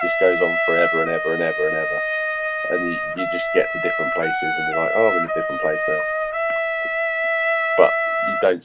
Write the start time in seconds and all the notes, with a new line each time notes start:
0.00 E5
1.05 D#5
3.17 E5
4.22 F#5
4.72 E5
5.27 D#5
6.32 E5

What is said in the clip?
just goes on forever and ever and ever and ever, and you, you just get to different places, and you're like, oh, I'm in a different place now. But you don't